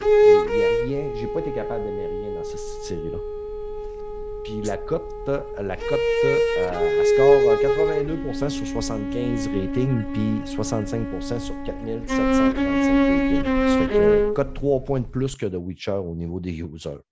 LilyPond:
\new Staff \with { instrumentName = "viola" } { \time 4/4 \tempo 4 = 134 gis'4 ais'4 gis'2~ | gis'1~ | gis'1~ | gis'4 ais'2 gis'4~ |
gis'2 cis'2~ | cis'1~ | cis'2. c'4 | cis'2 c'4 gis4 | }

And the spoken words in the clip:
Il a rien, j'ai pas été capable d'aimer rien dans cette série-là. Puis la cote, la cote, euh, score 82% sur 75 ratings, puis 65% sur 4735 ratings. Ça fait que cote 3 points de plus que The Witcher au niveau des users.